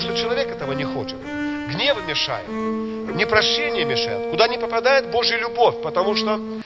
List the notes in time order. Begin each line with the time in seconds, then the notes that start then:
0.00 A#3
0.59 C4
1.23 D4
1.84 D#4
2.46 A3
3.10 A#3
6.01 A3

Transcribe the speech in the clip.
что человек этого не хочет. Гнев мешает, непрощение мешает, куда не попадает Божья любовь, потому что